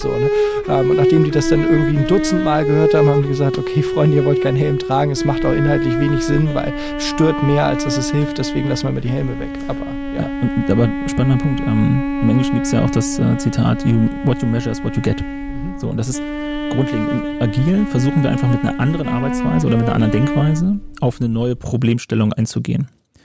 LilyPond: \new Staff \with { instrumentName = "viola" } { \time 4/4 \tempo 4 = 93 gis'4 fis'4 e'4 dis'4 | gis'4 fis'2. | e'2 d'2~ | d'2 cis'2~ |
cis'1~ | cis'1~ | cis'4 d'2~ d'8 cis'8~ | cis'4. b4 ais8 d'4 | }